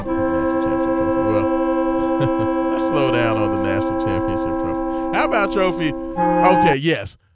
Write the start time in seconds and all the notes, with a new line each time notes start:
0.00 C4 E4 C5 G5
6.15 F3 D#4 G#5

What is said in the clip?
the National Championship Trophy. Well, let's slow down on the National Championship Trophy. How about trophy? Okay, yes.